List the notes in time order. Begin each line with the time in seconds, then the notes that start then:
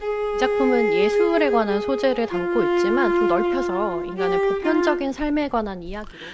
0.00 G#4
2.30 F4
4.15 G4
4.63 F4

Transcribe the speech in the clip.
이 작품은 예술에 관한 소재를 담고 있지만 좀 넓혀서 인간의 보편적인 삶에 관한 이야기로